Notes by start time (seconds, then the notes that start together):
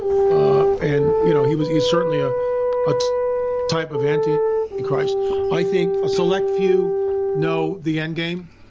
0.00 G4
0.80 A4
1.58 B4
3.90 A4
4.71 G4